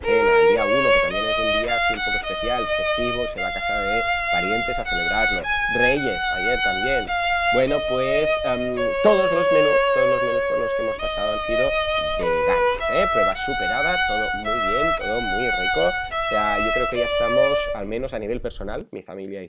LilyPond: \new Staff \with { instrumentName = "violin" } { \time 4/4 \tempo 4 = 108 ais'4 cis''4 dis''4 f''8 fis''8 | dis''2 f''2~ | f''8. fis''4 gis''4 fis''4~ fis''16~ | fis''8. f''4 dis''2 cis''16~ |
cis''2.~ cis''8. dis''16~ | dis''2 b'4 e''4 | fis''2 e''4 fis''4~ | fis''4 e''4. d''4. | }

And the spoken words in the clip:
cena, el día 1, que también es un día así un poco especial, es festivo y se va a casa de parientes a celebrarlo. Reyes, ayer también. Bueno, pues em, todos los menús, todos los menús por los que hemos pasado han sido veganos, ¿eh? Prueba superada, todo muy bien, todo muy rico. O sea, yo creo que ya estamos, al menos a nivel personal, mi familia y